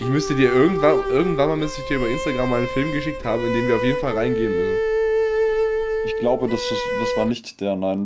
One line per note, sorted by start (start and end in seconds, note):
0.00 1.59 G4
1.59 3.21 C5
3.23 4.04 B4
4.06 6.48 A4
6.48 7.29 B4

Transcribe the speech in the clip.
Ich müsste dir irgendwann, irgendwann mal müsste ich dir über Instagram mal einen Film geschickt haben, in den wir auf jeden Fall reingehen müssen. Ich glaube, das, ist, das war nicht der, nein.